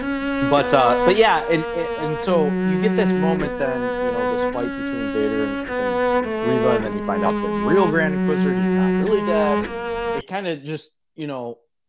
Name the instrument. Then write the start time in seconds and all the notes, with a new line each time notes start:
cello
0.00 C#4
0.60 B3
1.15 A#3
2.27 F#3
3.42 B3
4.53 C#4
5.68 B3
6.23 A3
6.84 G#3
7.93 F#3
9.07 G#3
9.66 A#3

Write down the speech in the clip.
but uh, but yeah, and and so you get this moment, then you know this fight between Vader and, and Reva, and then you find out the real Grand Inquisitor, he's not really dead, and it kind of just you know